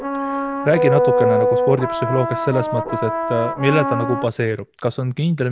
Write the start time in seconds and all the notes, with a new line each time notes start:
0.00 C#4
0.71 B3
1.80 E4
2.50 D#4
2.87 E4
3.56 C#4